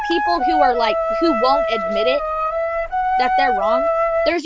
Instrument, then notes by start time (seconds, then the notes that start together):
flute
0.00 G#5
0.38 F#5
0.73 E5
2.17 D#5
2.51 E5
2.89 F#5
3.59 E5